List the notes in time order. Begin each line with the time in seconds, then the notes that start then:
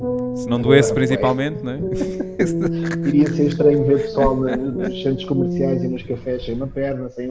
0.00 B3
0.64 A3
1.17 G#3
1.80 F#3
2.41 E3
3.58 A3
4.12 G#3
4.74 F#3
5.33 F3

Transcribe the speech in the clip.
Se não doesse principalmente, não é? Iria ser estranho ver pessoal nos centros comerciais e nos cafés sem uma perna, sem